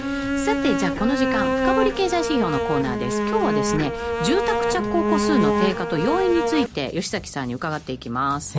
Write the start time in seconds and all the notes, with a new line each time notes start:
0.00 C#4
0.98 C4
1.90 A#3
2.84 G#3
3.81 A#3
4.77 G#3
5.71 A#3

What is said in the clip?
さてじゃあこの時間深掘り経済指標のコーナーです。今日はですね住宅着工戸数の低下と要因について吉崎さんに伺っていきます。